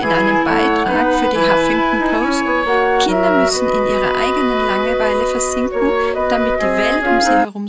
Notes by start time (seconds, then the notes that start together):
0.00 E3 E4 G#4 G#5
0.46 A3 C#5 F#5
0.86 B3 D#4 B4
1.33 E3 E4 G#5
1.75 E4
1.99 D#4
2.20 C#4 C#5
2.45 B3
2.65 A#3 F#4 F#5
3.07 F#3 A#4 E5
3.50 B3 B4 D#5
5.70 A#3 C#5
6.13 B3 B4 D#5
6.59 C4 G#4
7.00 C#4 F4 F5
7.22 C4 D#4